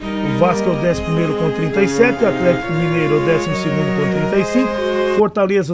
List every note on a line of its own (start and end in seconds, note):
0.00 0.88 G3
0.00 0.43 D#4
0.00 0.87 A#4
0.00 1.72 D#5
0.44 0.87 A#3
0.87 1.73 G#3
0.87 1.74 C4
0.87 2.61 G#4
1.72 2.16 C#3
1.72 2.18 C#4
1.72 3.46 F5
2.16 2.59 C3
2.16 2.61 D#4
2.60 3.03 A#2
2.60 3.48 F4
2.60 4.12 C#5
3.05 3.47 G#3
3.47 4.34 F#3
3.47 4.35 A#4
3.47 5.20 D#5
4.12 4.34 A#4
4.34 5.20 G#3
4.34 4.78 G#4
4.34 5.20 C5
4.78 5.20 F#4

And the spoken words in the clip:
O Vasco é o 11 com 37, Atlético Mineiro é o 12 com 35, Fortaleza